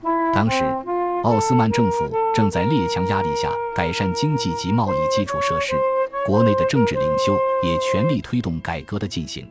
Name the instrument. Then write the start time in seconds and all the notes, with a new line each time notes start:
saxophone
0.02 E4
0.44 C4
0.83 F4
1.27 A4
1.68 A#4
2.09 A4
2.51 A#4
4.85 C5
5.24 C#5
5.67 C5
6.10 C#5
6.29 C5
6.72 A#4
6.93 C5